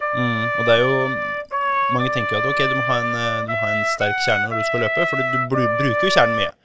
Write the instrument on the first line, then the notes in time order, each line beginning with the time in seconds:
trumpet
0.00 D5
1.50 C#5
1.98 D5
3.47 E5
3.99 F#5
4.50 E5
5.53 D5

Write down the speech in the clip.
Mm. Og det er jo mange tenker jo at ok, du må, en, eh, du må, ha en, sterk kjerne når du skal løpe, for du, bruker jo kjernen mye.